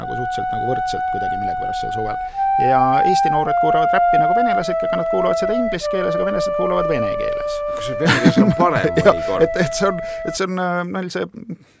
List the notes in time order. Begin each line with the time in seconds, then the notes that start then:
0.00 F#5
2.31 G5
3.45 F5
4.60 E5
5.80 D5
8.09 E5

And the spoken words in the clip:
nagu suhteliselt nagu võrdselt kuidagi millegipärast seal suvel. ja Eesti noored kuulavad räppi nagu venelasedki, aga nad kuulavad seda inglise keeles, aga venelased kuulavad vene keeles. kas see vene keeles on parem mõnikord? et, et see on, et see on äh, neil see